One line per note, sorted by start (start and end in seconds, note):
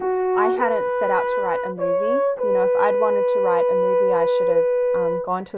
0.00 0.57 F#4
0.57 1.76 B4
1.77 2.37 C#5
2.37 5.32 B4